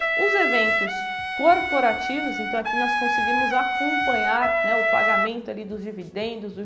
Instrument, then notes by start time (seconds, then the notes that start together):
trumpet
0.00 E5
0.87 F#5
2.64 G#5
3.51 F#5
4.41 E5